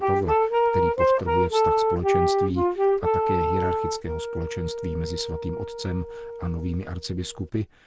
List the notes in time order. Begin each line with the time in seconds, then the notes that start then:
0.00 G4
0.25 A4
0.49 A#4
0.96 C5
1.25 A#4
1.49 A4
2.00 G4
2.52 F4
2.75 G4
3.01 A4
4.00 A#4